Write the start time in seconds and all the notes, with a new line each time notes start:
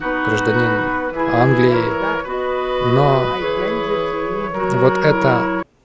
0.00 B3 D#4 F#4 B4
1.11 E3 E4 G#4
1.70 A#4 C#5
2.23 B3 F#4 B4 D#5
3.37 E3 G#4 C#5
4.52 F#3 F#4 A#4
5.08 E4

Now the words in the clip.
гражданин Англии. Но вот это